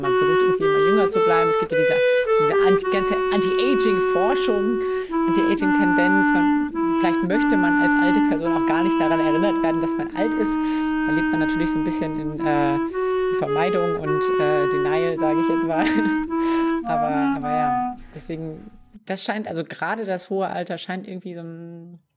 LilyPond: \new Staff \with { instrumentName = "clarinet" } { \time 4/4 \tempo 4 = 107 fis'4 g'4 a'4 b'4 | a'8 g'8 fis'2.~ | fis'4 e'4 d'2 | e'4 d'2 e'4~ |
e'2 dis'2~ | dis'2 e'4 fis'4 | gis'4 fis'2 e'4 | dis'4 e'4 ais8 cis'8 b4 | }